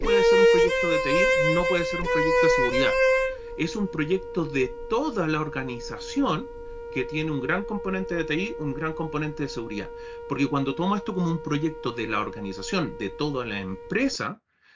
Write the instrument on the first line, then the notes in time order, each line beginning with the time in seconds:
violin
0.05 A#4
0.68 C5
2.04 B4
2.72 C5
3.35 A#4